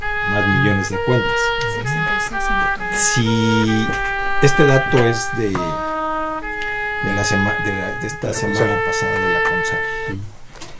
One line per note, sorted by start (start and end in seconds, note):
0.00 0.91 G#4
0.91 1.84 A#4
1.84 2.30 G#4
2.31 2.77 G4
2.79 3.24 G#4
3.24 3.66 A#4
3.66 5.51 G4
5.55 6.42 D#4
6.42 8.26 G#4
8.33 10.15 A4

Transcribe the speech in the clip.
Más millones de cuentas. 66 en la. Si este dato es de de la sema- de, la- de esta De la semana CONSAR. pasada de la CONSAR.